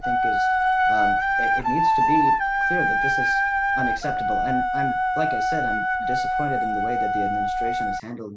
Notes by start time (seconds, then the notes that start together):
0.00 F#5
1.20 G5
1.63 A5
2.39 G5
4.01 F#5